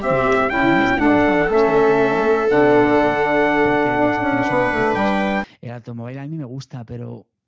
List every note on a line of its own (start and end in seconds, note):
0.00 0.49 C4
0.00 0.50 C4
0.00 0.50 G4
0.00 0.49 E5
0.49 0.98 C#4
0.49 0.96 E4
0.49 1.01 E4
0.49 0.99 G5
0.96 1.46 D4
0.96 1.48 D4
0.96 4.43 A4
0.96 1.48 F#5
1.48 2.48 A3
1.48 2.47 C#4
1.48 2.50 E5
2.47 3.97 D3
2.47 5.44 D4
2.47 4.94 F#5
3.97 4.21 D4
4.21 4.46 C#4
4.43 5.42 B4
4.50 4.72 B3
4.72 4.95 A3
4.94 5.44 G3
4.94 5.44 G5